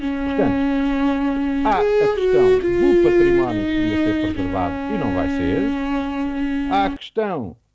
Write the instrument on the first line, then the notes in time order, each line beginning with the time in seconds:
viola
0.00 C#4
1.74 G#4
2.16 F#4
2.62 F4
3.47 D#4
4.35 C#4